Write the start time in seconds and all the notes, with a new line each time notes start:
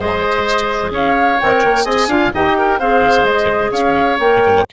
0.00 G#3 G#4 C5 D#5
0.90 C#4 C#5 F5
1.39 C4 A#4 G5
1.64 A#3
1.84 C4 G#4 D#5 G#5
2.07 D4 F4 F5
2.33 D#4 G4 D#5 G5
2.57 A#4
2.79 C4 G#4 C5 F5
3.23 G#3 D#5
3.71 C#4 C#5 F5
4.18 A#3 A#4 G5